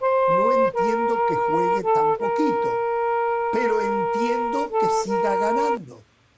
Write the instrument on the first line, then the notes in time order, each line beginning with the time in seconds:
saxophone
0.00 C5
0.73 A#4
1.81 A4
2.18 A#4
4.69 A4
5.06 A#4